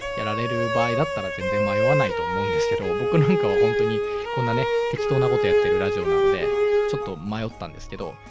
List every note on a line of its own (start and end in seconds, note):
0.00 1.40 C#5
1.40 2.09 C5
2.09 2.81 A#4
2.82 4.24 G#4
4.24 4.95 A#4
4.96 6.04 G#4
6.04 6.39 G4
6.40 7.11 G#4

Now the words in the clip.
やられる場合だったら全然迷わないと思うんですけど僕なんかは本当にこんなね適当なことやってるラジオなのでちょっと迷ったんですけど